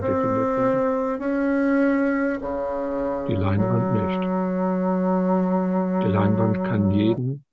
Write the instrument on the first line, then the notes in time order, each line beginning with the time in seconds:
bassoon
0.00 C4
1.19 C#4
2.41 C#3
3.56 F#3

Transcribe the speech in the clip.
definiert werden. Die Leinwand nicht. Die Leinwand kann jeden